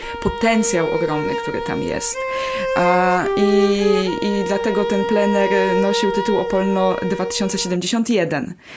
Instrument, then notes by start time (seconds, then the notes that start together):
violin
0.00 A#4
2.13 C5
3.21 G4
3.79 G#4
4.05 A#4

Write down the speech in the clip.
potencjał ogromny, który tam jest. A, i, I dlatego ten plener nosił tytuł Opolno 2071,